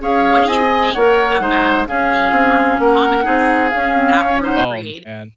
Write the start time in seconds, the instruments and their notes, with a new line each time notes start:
0.00 bassoon C#4, clarinet G#4, oboe C#5, flute F5
0.47 bassoon C4, oboe D#5, flute G#5
0.92 bassoon A#3, clarinet A#4, oboe C#5, flute F#5
1.40 bassoon G#3, clarinet D#4, oboe C5
1.87 clarinet C#4, bassoon C#4, oboe G#4, flute F5
2.31 bassoon C4
2.78 bassoon A#3, oboe A#4, flute F#5
3.22 bassoon C4, clarinet D#4, oboe G#4
3.69 bassoon C#4, clarinet C#4, flute F5
3.95 clarinet C4
4.19 clarinet C#4, oboe C#5
4.41 clarinet D#4, oboe C5, flute F#5